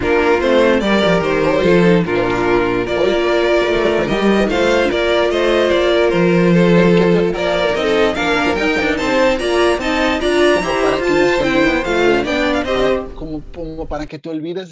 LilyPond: <<
  \new Staff \with { instrumentName = "violin" } { \time 4/4 \tempo 4 = 147 ais'4 c''4 d''4 c''4~ | c''4 ais'2 d''4~ | d''2 dis''4 f''4 | d''4 dis''4 d''4 c''4~ |
c''2 d''4 dis''4 | f''4 g''4 a''4 ais''4 | a''4 ais''2 a''4 | g''4 f''4 g''8. f''16 dis''4 | }
  \new Staff \with { instrumentName = "violin" } { \time 4/4 f'2 ais'2 | a'4 f'2 ais'4~ | ais'2. c''4 | ais'4 c''4. ais'4. |
a'2 ais'4~ ais'16 a'8. | ais'2 c''4 d''4 | dis''4 d''4 c''2~ | c''2 d''4 c''4 | }
  \new Staff \with { instrumentName = "viola" } { \time 4/4 d'4 c'4 g'2 | f'8 dis'8 d'2 f'4~ | f'2 g'4 f'4~ | f'1~ |
f'2. dis'4 | d'4 dis'2 f'4 | dis'4 f'4 g'4 f'4 | e'4 f'4 d'4 g'4 | }
  \new Staff \with { instrumentName = "cello" } { \time 4/4 ais4 a4 g8 f8 dis4 | f4 ais,2 ais4~ | ais4 a4 g4 a4 | ais4 a4 ais4 f4~ |
f2 ais4 c'4 | ais4 dis'8 d'8 c'4 ais4 | c'4 d'4 e'4 f'4 | c'8 b8 a4 b4 c'4 | }
>>